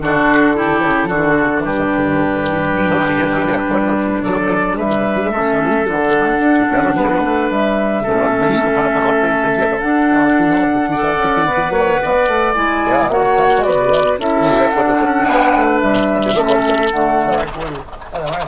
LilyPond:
<<
  \new Staff \with { instrumentName = "flute" } { \time 4/4 \tempo 4 = 110 a'2. b'4~ | b'2.~ b'8. d''16~ | d''8. e''2 fis''4~ fis''16~ | fis''4.~ fis''16 e''2~ e''16~ |
e''2 fis''2~ | fis''2. gis''4 | fis''4 d''4 e''4 fis''4~ | fis''4 e''2 fis''4 | }
  \new Staff \with { instrumentName = "oboe" } { \time 4/4 fis'4 g'4 fis'4 g'4~ | g'2.~ g'8. a'16~ | a'8. b'4 a'2~ a'16~ | a'8. b'2 a'4~ a'16~ |
a'1 | d''4. cis''8 d''2 | cis''4 b'4 a'2 | b'2 a'2 | }
  \new Staff \with { instrumentName = "clarinet" } { \time 4/4 d'4 e'4 d'2~ | d'1~ | d'4.~ d'16 cis'4 d'4~ d'16~ | d'2~ d'8. cis'4~ cis'16~ |
cis'2 d'2 | a'4 b'2 e'4 | fis'2 e'4 d'4~ | d'2 cis'4 a4 | }
  \new Staff \with { instrumentName = "bassoon" } { \time 4/4 d4. cis8 d4 g,4~ | g,2~ g,8. g4 fis16~ | fis8. g4 a4 d4 d'16~ | d'16 cis'8 b8 a8 g4 a4~ a16~ |
a2 d'2~ | d'8 cis'8 b8 ais8 b8 a8 gis4 | ais4 b4 cis'4 d'8 cis'8 | b8 a8 g4 a4 d4 | }
>>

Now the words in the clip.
va? Yo percibo cosas que no podéis ni No, si yo estoy de acuerdo. Si yo no Yo me per- creo- no, que percibo la salud de los demás. Sí, ya lo sé. no, Pero, pero los médicos a lo mejor te dicen que no. No, tú no, pero tú sabes que estoy diciendo la verdad. Ya. Está formidable. Sí, estoy de acuerdo contigo. Es mejor que nunca. Está de acuerdo. Además,